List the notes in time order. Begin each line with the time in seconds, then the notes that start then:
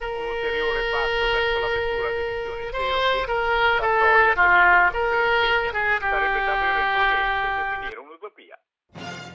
0.00 A#4
2.72 C5
3.27 A#4
3.81 A4
4.36 F4
4.93 A#4
5.73 G#4
6.00 G4